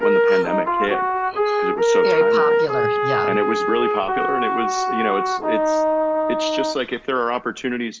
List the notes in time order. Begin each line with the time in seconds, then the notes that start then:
0.00 A#4
0.45 D#4
0.66 F4
0.89 F#4
1.35 G#4
1.77 A#4
2.68 G#4
4.07 F#4
5.42 D#4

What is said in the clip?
when the pandemic hit because it was so very timely. popular. Yeah, and it was really popular, and it was you know it's it's it's just like if there are opportunities